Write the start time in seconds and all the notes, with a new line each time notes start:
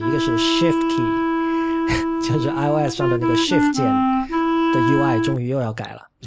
0.00 E4
2.97 F4
3.19 E4
3.47 D4
3.72 C4
4.29 E4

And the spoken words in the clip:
一个是 Shift Key，就是 iOS 上的那个 Shift 键 的 UI 终于又要改了